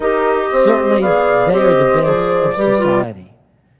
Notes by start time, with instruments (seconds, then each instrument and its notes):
0.00 bassoon D#4, clarinet G4, horn A#4, flute D#5
0.51 bassoon C4, horn C5
1.00 bassoon B3, clarinet G#4, horn D5, flute F5
1.51 bassoon C4, clarinet G4, horn C5, flute D#5
2.02 bassoon F3, clarinet G#4, flute D5
2.55 bassoon G3, clarinet G4, horn B4
2.78 clarinet F4